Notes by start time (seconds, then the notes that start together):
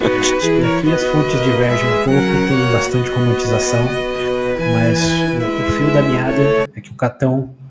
0.00 B3 D#4 F#4 B4
0.40 E3 E4 G#4
0.60 A#4 C#5
0.82 B3 F#4 B4 D#5
1.25 A#3
1.68 G#3 G#4 E5
2.07 F#3 C#4 A#4 F#5
2.48 A#3 F#4 C#5
2.89 B3 B4 D#5
4.15 B2
4.54 E3 E4 G#5
5.39 G#3 E5
6.24 A3 A4 C#5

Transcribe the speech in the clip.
E aqui as fontes divergem um pouco, tem bastante romantização, mas o, o fio da meada é que o Catão